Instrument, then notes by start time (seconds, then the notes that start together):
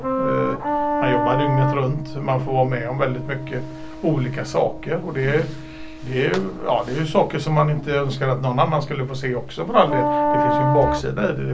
trombone
0.00 C4
0.62 D4
1.77 D#4
9.85 D4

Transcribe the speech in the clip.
Eh, man jobbar dygnet runt. Man får vara med om väldigt mycket olika saker. Och det, är- det, är, ja, det är ju saker som man inte önskar att någon annan skulle få se också för all del. Det finns ju en baksida i det.